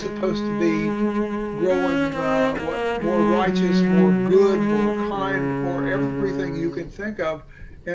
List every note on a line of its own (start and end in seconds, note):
0.00 1.69 G#3
1.69 2.12 C#4
2.12 2.55 C4
2.58 3.00 A#3
3.00 3.43 G#3
3.45 4.31 F#3
4.31 5.13 G#3
5.13 6.84 C#3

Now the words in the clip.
supposed to be growing uh, what more righteous, more good, more kind, more everything you can think of, in